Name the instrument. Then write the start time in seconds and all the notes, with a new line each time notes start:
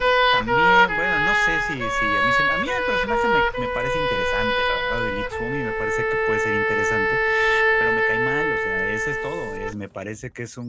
oboe
0.00 B4
0.47 A#4
0.87 G#4
1.79 C#5
2.66 B4
3.06 A#4
3.53 B4
5.31 A4